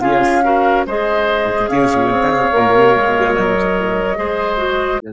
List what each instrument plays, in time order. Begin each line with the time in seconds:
0.00 bassoon C#4, clarinet F4, oboe G#4, flute F5
0.43 clarinet F#4, oboe A#4
0.86 bassoon G#3, clarinet G#4, oboe C5, flute D#5
1.68 bassoon C#4, oboe C#5, flute F5
2.09 bassoon C4
2.52 bassoon A#3, clarinet A#4
2.95 bassoon G#3
3.35 bassoon F#3, flute D#5
4.16 bassoon G#3, clarinet G#4, oboe C5
4.57 clarinet F#4